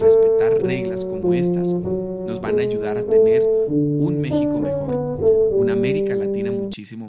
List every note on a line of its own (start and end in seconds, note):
0.00 0.61 A3
0.61 1.22 F#3
1.22 1.83 F3
1.83 2.45 F#3
2.45 3.07 G#3
3.08 3.67 A3
3.67 4.29 D3
4.30 4.61 D4
4.61 4.87 C#4
4.87 5.18 B3
5.21 5.50 A3
5.50 6.73 G3